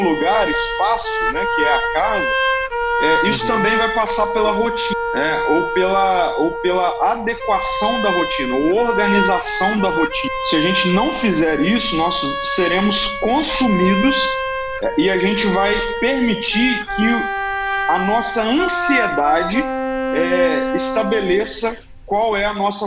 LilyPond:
\new Staff \with { instrumentName = "oboe" } { \time 4/4 \tempo 4 = 89 ais'4. a'8 ais'4 c''4 | ais'4 a'4 ais'2~ | ais'2. c''4~ | c''4 ais'4 gis'8 ais'8 c''4~ |
c''4 cis''2. | c''2 ais'2~ | ais'8 gis'8 g'2~ g'8 f'8~ | f'8 e'8 c'2. | }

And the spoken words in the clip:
lugar, espaço, né? Que é a casa, é, isso uhum. também vai passar pela rotina. É, ou, pela, ou pela adequação da rotina, ou organização da rotina. Se a gente não fizer isso, nós seremos consumidos é, e a gente vai permitir que a nossa ansiedade é, estabeleça qual é a nossa